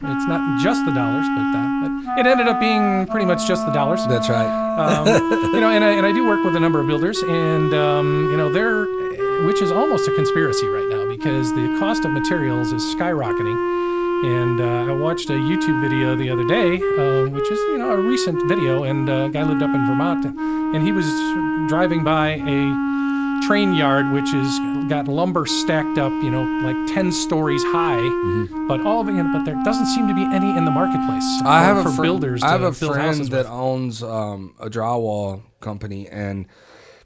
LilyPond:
\new Staff \with { instrumentName = "clarinet" } { \time 4/4 \tempo 4 = 59 cis'2 b4 a4~ | a4 e'2 fis'4~ | fis'4 g'2 dis'4~ | dis'4 f'2 dis'4 |
f'8 g'8 gis'8 fis'8 f'8 dis'8 cis'4 | dis'2 cis'2~ | cis'4 dis'2 f'4 | dis'8 cis'8 c'2. | }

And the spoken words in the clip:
It's not just the dollars, but uh, but it ended up being pretty much just the dollars. That's right. um, you know, and I, and I do work with a number of builders, and um, you know, they're which is almost a conspiracy right now because the cost of materials is skyrocketing. And uh, I watched a YouTube video the other day, um, which is you know a recent video, and uh, a guy lived up in Vermont, and he was driving by a train yard which is got lumber stacked up, you know, like ten stories high, but all of it, you know, but there doesn't seem to be any in the marketplace. For, I have a for fri- builders. I have a friend that with. owns um, a drywall company, and